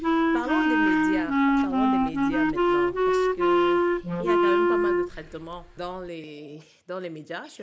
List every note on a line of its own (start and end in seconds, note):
0.00 0.42 E4
0.44 1.26 D#4
1.26 1.68 C#4
1.68 2.10 C4
2.12 2.30 C#4
2.30 2.51 D#4
2.53 2.92 F4
2.92 3.34 F#4
3.37 4.00 F4
4.03 4.24 F3
4.24 5.08 F4